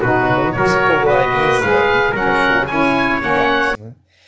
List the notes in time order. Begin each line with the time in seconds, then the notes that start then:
0.00 B2 D#4 F#4 B4
0.52 F#3 F#4 A#4 C#5
1.05 B3 B4 D#5
1.34 A#3
1.61 G#3 G#4 F5
2.11 F#3 C#4 A#4 F#5
2.66 C#4 E4 C#5 G#5
3.20 A#3 C#4 F#5